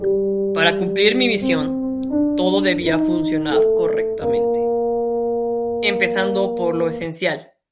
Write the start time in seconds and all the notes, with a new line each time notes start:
0.00 G3
1.41 C4
2.10 D4
2.85 D#4
3.50 A3
4.21 A#3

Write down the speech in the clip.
para cumplir mi misión, todo debía funcionar correctamente. Empezando por lo esencial,